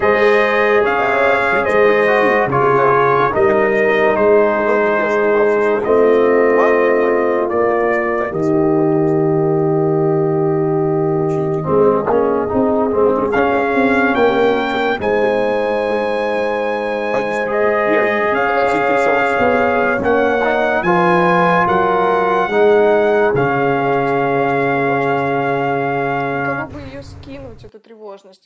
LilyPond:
<<
  \new Staff \with { instrumentName = "trumpet" } { \time 4/4 \tempo 4 = 72 dis''4 f''4 dis''4 cis''4 | dis''4 c''2 dis''4~ | dis''4 d''4 dis''2~ | dis''1 |
f''4 g''4 gis''2~ | gis''4 dis''4 f''2 | fis''4 gis''4 fis''2 | f''1 | }
  \new Staff \with { instrumentName = "horn" } { \time 4/4 c''4 cis''4 c''4 gis'4 | ais'4 gis'2 f'4~ | f'2 g'2~ | g'2 gis'2~ |
gis'4 ais'4 c''2~ | c''2 cis''2~ | cis''4 b'4 ais'4 gis'4~ | gis'1 | }
  \new Staff \with { instrumentName = "trombone" } { \time 4/4 gis'2~ gis'8 fis'8 f'4 | dis'2. c'4~ | c'4 ais2.~ | ais2 c'8 cis'8 dis'8 c'8 |
cis'2 dis'2~ | dis'4 gis'2. | cis'8 dis'8 f'2 dis'4 | cis'1 | }
  \new Staff \with { instrumentName = "tuba" } { \time 4/4 gis4 cis'4 gis4 cis4 | g4 gis2 a4~ | a4 ais4 dis2~ | dis2 gis8 ais8 c'8 gis8 |
cis'8 c'8 ais4 gis2~ | gis2 cis'4~ cis'16 b8. | ais4 f4 fis4 gis4 | cis1 | }
>>